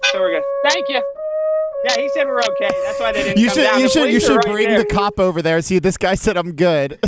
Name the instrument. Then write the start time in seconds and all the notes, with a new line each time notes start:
horn
0.00 C#5
1.15 D#5
1.72 C#5
3.44 C5
4.00 G#4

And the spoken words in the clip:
So we're good. Thank you. Yeah, he said we're okay. That's why they didn't You come should down. you The should you should right bring there. the cop over there. See, this guy said I'm good.